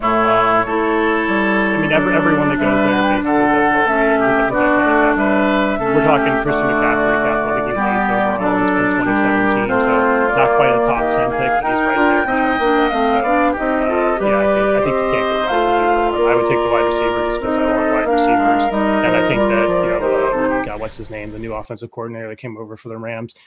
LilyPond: <<
  \new Staff \with { instrumentName = "flute" } { \time 4/4 \tempo 4 = 93 cis''2. d''4 | e''8 fis''16 g''16 fis''4 e''4 d''4 | e''2 d''2~ | d''2 ais'4 c''4 |
d''4 dis''8 f''8 g''2 | f''4 dis''4 d''4 dis''4 | f''4 d''2 dis''4 | f''4 dis''4 d''4 c''4 | }
  \new Staff \with { instrumentName = "oboe" } { \time 4/4 e'4 a'2. | b'4 a'4. g'8 fis'4 | b'4 a'8 g'8 fis'2 | g'4 a'4 g'4 f'4~ |
f'4 g'8 gis'8 ais'4 dis''4~ | dis''8 d''8 g'8 a'8 b'4 c''4~ | c''4 ais'2~ ais'8 a'8 | ais'2.~ ais'8 a'16 g'16 | }
  \new Staff \with { instrumentName = "clarinet" } { \time 4/4 a4 e'2 d'4~ | d'2 cis'4 d'4~ | d'4 cis'4 a2 | b4 d'2 c'4 |
ais2 dis'8 f'8 dis'8 d'8 | c'8 d'8 dis'8 f'8 g'2 | f'2. dis'4 | d'4 dis'4 f'4 g'8 dis'8 | }
  \new Staff \with { instrumentName = "bassoon" } { \time 4/4 a,4 a4 g4 fis4 | g4 d4 a4 b8 a8 | g4 a4 d2 | g4 fis4 g4 a4 |
ais4 dis4 dis'8 d'8 c'8 ais8 | a8 b8 c'4 g4 c'4 | a4 ais2 c'4 | ais8 gis8 g8 f8 g8 f8 dis8 c8 | }
>>